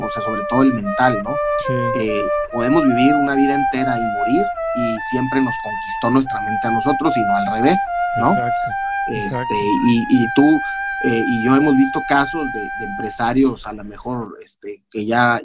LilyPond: \new Staff \with { instrumentName = "flute" } { \time 4/4 \tempo 4 = 145 d''2 dis''4 d''4 | c''4 d''4 dis''4 f''4 | g''4 f''2 e''4 | a''2. g''4~ |
g''4 f''4 g''4 f''4~ | f''4 g''4 gis''8 ais''4. | gis''8 g''2.~ g''8~ | g''1 | }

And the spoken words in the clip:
O sea, sobre todo el mental, ¿no? sí, Eh, podemos vivir una vida entera y morir y siempre nos conquistó nuestra mente a nosotros y no al revés, ¿no? exacto. exacto. Este, y, y tú eh, y yo hemos visto casos de, de empresarios a lo mejor este, que ya,